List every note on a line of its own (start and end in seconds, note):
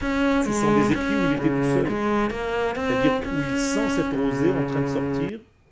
0.01 0.45 C#4
0.45 0.91 G#3
0.94 1.38 C#4
1.38 1.84 C#3
1.88 2.30 G#3
2.30 2.75 A#3
2.75 3.21 C4
3.25 4.14 C#4
4.14 5.29 C#3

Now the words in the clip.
ce sont des écrits où il était tout seul. C'est-à-dire où il sent cette rosée en train de sortir,